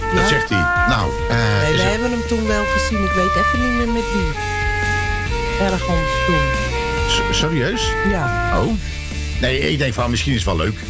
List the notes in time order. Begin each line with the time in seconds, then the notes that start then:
0.00 A4
0.50 F4
0.99 A#4
2.44 C5
2.92 D5
3.86 A#4
4.34 G#4
5.30 A#4
5.79 C5
6.71 A#4
7.71 A4
8.19 F4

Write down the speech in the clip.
Dat ja. zegt hij. Nou, eh Nee, is we het- hebben hem toen wel gezien. Ik weet even niet meer met wie. Ergens toen. S- serieus? Ja. Oh? Nee, ik denk van misschien is het wel leuk.